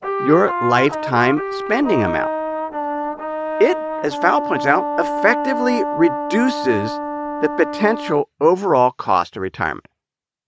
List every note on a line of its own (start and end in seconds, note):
0.03 0.46 G4
0.46 0.90 F4
0.90 1.12 D#4
1.14 1.36 F4
1.36 1.81 G4
1.84 2.72 D#4
2.72 3.17 D4
3.18 4.08 D#4
4.08 8.18 D4